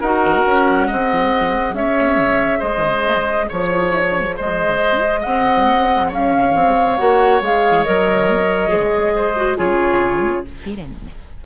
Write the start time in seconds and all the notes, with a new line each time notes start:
0.00 D#4 F#4 A#4 F#5
0.45 C#4
0.87 C4 G#4 D#5
1.73 C#4 C#5 E5
2.58 G#3 C5 D#5
3.48 F3 C#5
4.36 G#3 C5 D#5
5.20 C4 D#5 F#5
6.08 C#4 C#5 F5
6.54 C4
6.97 A#3 F#4 F#5
7.41 G#3 G#4 F5
7.84 F#3 A#4 D#5
8.68 G#3 G#4
9.14 C5
9.36 F#4
9.57 C#3 F4 G#4 C#5